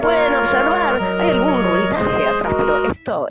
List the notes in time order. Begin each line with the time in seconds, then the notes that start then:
0.00 A#3 F4 A#4 C#5
0.51 G#3
0.97 F#3 A#4 D#5
1.46 C#5
1.95 G#3 G#4 C5
2.43 F#4 A#4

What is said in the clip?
pueden observar, hay algún ruidaje atrás, pero esto